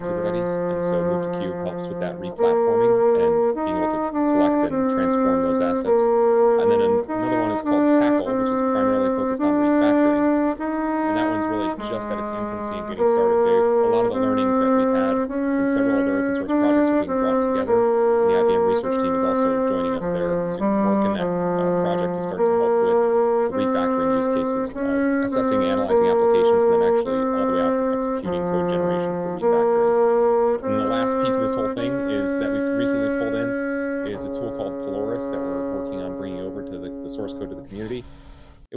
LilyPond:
\new Staff \with { instrumentName = "bassoon" } { \time 4/4 \tempo 4 = 51 f2 ais4 dis'8 d'8 | c'4 ais4 dis'8 d'8 c'4 | d'4 dis'4 gis4 ais4 | c'4 cis'4 d'8 c'8 ais4 |
c'4 f8 g8 f4 ais4 | c'4 cis'8 c'8 ais4 c'4 | f4 ais4 c'4 cis'4~ | cis'4 cis2. | }